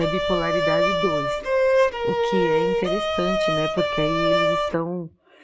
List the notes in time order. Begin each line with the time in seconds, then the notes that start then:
0.00 D5
1.44 C5
1.91 A#4
2.84 D#5
3.77 D5